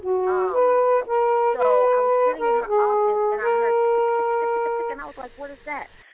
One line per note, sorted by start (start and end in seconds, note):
0.00 0.51 F#4
0.51 1.04 B4
1.06 1.56 A#4
1.56 2.35 B4
2.38 2.64 A#4
2.65 3.41 G#4
3.41 4.99 A#4